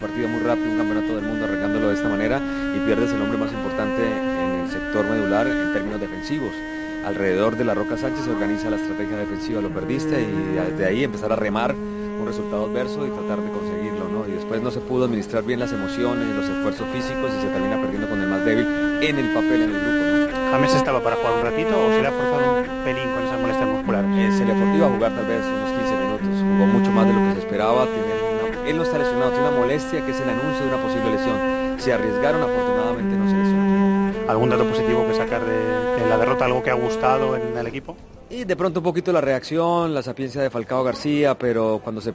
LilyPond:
\new Staff \with { instrumentName = "cello" } { \time 4/4 \tempo 4 = 51 dis'4 d'4 cis'4 c'4 | d'4 dis'2.~ | dis'16 dis4 gis2~ gis8.~ | gis4~ gis16 cis'4 c'4 d'8.~ |
d'16 dis'8 d'8 c'8 ais8 a8 b8 c'8.~ | c'16 g4 c'4 g4 a8.~ | a16 b4 c'4.~ c'16 b4 | g4 a4 b4 a4 | }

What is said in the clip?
partido muy rápido, un campeonato del mundo arrancándolo de esta manera y pierdes el hombre más importante en el sector medular en términos defensivos. Alrededor de la Roca Sánchez se organiza la estrategia defensiva, lo perdiste y desde ahí empezar a remar un resultado adverso y tratar de conseguirlo, ¿no? Y después no se pudo administrar bien las emociones, los esfuerzos físicos y se termina perdiendo con el más débil en el papel, en el grupo, ¿no? ¿James estaba para jugar un ratito o se le ha forzado un pelín con esas molestias musculares? Eh, se le iba a jugar tal vez unos 15 minutos, jugó mucho más de lo que se esperaba, tiene una- él no está lesionado, tiene una molestia que es el anuncio de una posible lesión. Se arriesgaron, afortunadamente no se lesionó. ¿Algún dato positivo que sacar de, de la derrota? ¿Algo que ha gustado en el equipo? Y de pronto un poquito la reacción, la sapiencia de Falcao García, pero cuando se